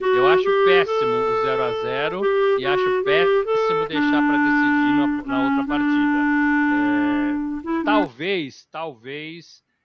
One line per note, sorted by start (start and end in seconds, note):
0.00 0.43 F#4
0.43 0.85 G4
0.85 2.15 A4
2.19 2.61 G4
2.61 3.03 F#4
3.03 3.44 G4
3.44 3.88 A4
3.92 5.23 D4
5.24 5.66 C#4
5.66 7.61 D4
7.63 7.83 E4
7.83 8.05 D4